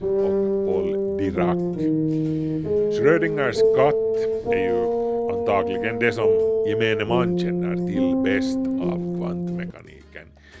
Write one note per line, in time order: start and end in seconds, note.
0.00 1.33 G3
1.35 1.75 F3
1.75 2.63 D#3
2.64 3.52 G#3
3.55 4.43 A3
4.45 6.18 A#3
6.18 7.06 A3
7.07 7.94 F3
7.94 8.81 C4
8.81 9.69 F3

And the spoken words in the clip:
och Paul Dirac. Schrödingers katt är ju antagligen det som gemene man känner till bäst av kvantmekaniken.